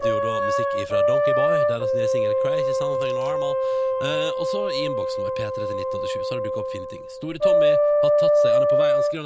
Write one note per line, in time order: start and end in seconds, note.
0.00 0.89 C#5
0.90 1.79 D5
1.79 7.39 C5
7.40 9.17 D5